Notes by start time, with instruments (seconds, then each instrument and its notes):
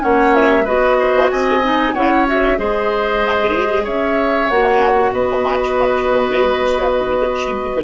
0.00 bassoon A#3, clarinet C#4, oboe C#5, flute F#5
0.34 flute E5
0.64 bassoon B3, clarinet F#4, oboe B4, flute D#5
0.99 oboe C5
1.30 bassoon C4, oboe D#5, flute G#5
1.62 clarinet D#4
1.93 bassoon C#4, clarinet E4, oboe C#5, flute F#5
2.27 clarinet F#4, flute E5
2.57 bassoon G#3, clarinet G#4, oboe C5, flute D#5
3.83 bassoon C#4, oboe C#5, flute E5
4.49 bassoon A#3, clarinet F#4, flute F#5
5.11 bassoon B3, oboe B4, flute D#5